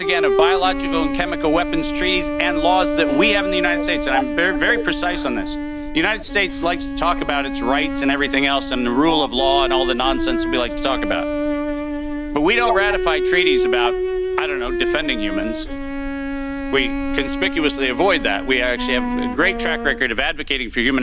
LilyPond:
\new Staff \with { instrumentName = "viola" } { \time 4/4 \tempo 4 = 96 g'4 cis'4 d'2~ | d'1~ | d'2 cis'2~ | cis'2. f'4 |
e'4 d'2. | fis'2.~ fis'8 f'8 | dis'4 cis'2.~ | cis'2 b4 ais4 | }